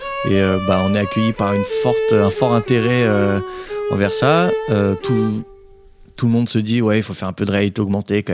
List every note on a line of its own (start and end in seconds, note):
0.00 0.31 C#5
0.31 0.98 D5
1.00 1.33 C#5
1.36 1.68 B4
1.68 2.35 A4
2.35 2.65 G#4
2.65 3.65 F#4
3.68 4.01 G#4
4.02 5.00 A4
5.00 5.33 G4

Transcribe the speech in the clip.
Et bah on est accueilli par une forte, un fort intérêt envers ça. tout tout le monde se dit ouais, il faut faire un peu de réalité augmentée quand